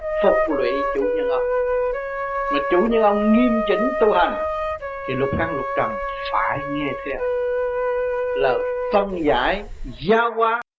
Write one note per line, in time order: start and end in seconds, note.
0.00 0.48 D#5
0.49 0.97 C#5
1.00 1.93 B4
1.93 2.88 C#5
2.88 4.79 D#5
4.80 7.17 C#5
7.17 9.08 B4